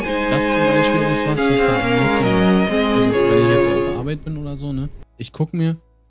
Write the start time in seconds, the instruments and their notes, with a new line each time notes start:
0.00 cello G#3, violin C5 G#5
0.06 viola D#4
1.35 viola C#4, cello C#4, violin G#4 F5
1.58 cello C4
1.80 cello A#3, violin A#4
2.01 cello G#3
2.22 cello F#3, violin D#5
2.68 cello G#3, viola C4, violin G#4
3.11 cello C#3, viola F4, violin C#5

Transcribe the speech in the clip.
Das zum Beispiel ist was, das nutze ich nicht. Also, wenn ich jetzt auf Arbeit bin oder so, ne, ich gucke mir,